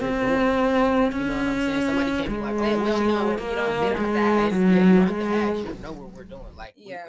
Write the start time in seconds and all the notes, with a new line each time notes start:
0.00 C4
1.12 C#4
2.27 G#3
3.38 A#3
3.98 G#3
4.51 F#3
5.07 G#3